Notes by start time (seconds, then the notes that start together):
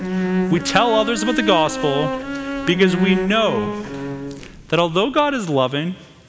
0.00 F#3
0.59 C#4
1.13 D#4
1.67 C4
2.21 C#4
2.74 F#3
3.30 G#3
3.84 C#3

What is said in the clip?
We tell others about the gospel because we know that although God is loving,